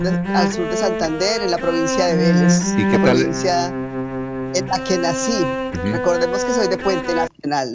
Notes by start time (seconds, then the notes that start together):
0.00 F3
0.25 G3
0.51 A3
1.05 A#3
1.60 C4
2.09 F3
2.62 G3
3.12 C3
4.67 C4
5.75 B3
6.81 C4
7.04 B3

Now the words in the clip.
de, al sur de Santander, en la provincia de Vélez. ¿Y qué la tal? provincia en la que nací. Recordemos que soy de Puente Nacional,